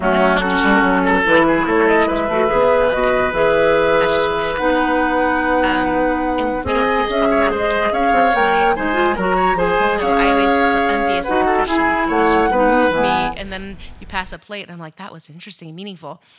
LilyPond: <<
  \new Staff \with { instrumentName = "flute" } { \time 4/4 \tempo 4 = 144 fis'4 a'2 b'4 | cis''8 dis''8 e''2 dis''4 | e''2. fis''4~ | fis''1 |
gis''4 e''4 dis''4 f''4 | g''4 gis''4 ais''4 gis''4 | f''2. fis''4 | gis''4 fis''2 gis''4 | }
  \new Staff \with { instrumentName = "oboe" } { \time 4/4 cis'4 fis'4. a'4 gis'8 | a'4 b'2.~ | b'1~ | b'1 |
dis''4. cis''8 c''4 cis''4~ | cis''4 c''4 ais'8 cis''8 c''4 | cis''2. b'8 a'8 | gis'4 cis''4 b'2 | }
  \new Staff \with { instrumentName = "clarinet" } { \time 4/4 a4 cis'2 e'4~ | e'4. fis'8 gis'4 fis'4 | gis'2. dis'4~ | dis'1 |
gis'1 | ais'4 dis'8 f'8 fis'4 gis'4~ | gis'2. fis'4 | e'2 dis'4 b4 | }
  \new Staff \with { instrumentName = "bassoon" } { \time 4/4 fis4. g8 fis4 e4 | a4 gis8 a8 b4 b,4 | e2. b4~ | b1 |
c'4 cis'4 gis4 cis'8 c'8 | ais4 gis4 fis4 f8 gis8 | cis'2. dis'4 | e'4 a4 b4 e4 | }
>>